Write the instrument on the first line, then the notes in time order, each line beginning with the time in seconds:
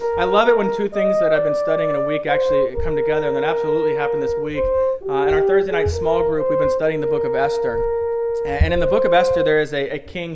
horn
0.00 A#4
0.92 D#5
1.35 D5
2.27 C5
2.73 A#4
4.53 C5
5.01 G4
5.68 G#4
5.92 A#4
6.36 C5
6.83 A#4
8.67 C5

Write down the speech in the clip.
I love it when two things that I've been studying in a week actually come together, and that absolutely happened this week. Uh, in our Thursday night small group, we've been studying the book of Esther. And in the book of Esther, there is a, a king.